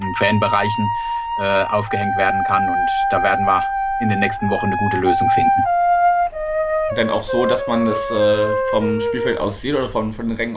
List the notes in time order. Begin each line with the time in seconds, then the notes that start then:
0.00 A#5
1.85 G5
4.38 G#5
5.04 G5
5.65 F5
6.32 D#5
6.89 C#5
7.27 C5
7.57 C#5
8.19 C5
8.80 A#4